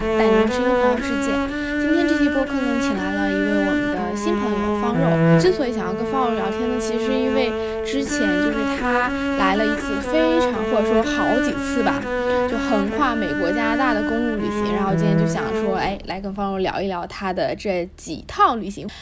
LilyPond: \new Staff \with { instrumentName = "cello" } { \time 4/4 \tempo 4 = 121 a4 b4 cis'4 d'4~ | d'4 cis'4 d'2 | gis2 e4 a4~ | a1~ |
a16 d'4 cis'8 b8 cis'4 d'8 cis'16~ | cis'16 b4 a4 d'4 cis'8.~ | cis'16 b4 cis'8. a16 d'4.~ d'16~ | d'4 gis4 e4 a4 | }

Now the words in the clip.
带你用声音环游世界。今天这期播客呢，请来了一位我们的新朋友方肉。之所以想要跟方肉聊天呢，其实是因为之前就是他来了一次非常或者说好几次吧，就横跨美国、加拿大的公路旅行。然后今天就想说，哎，来跟方肉聊一聊他的这几趟旅行。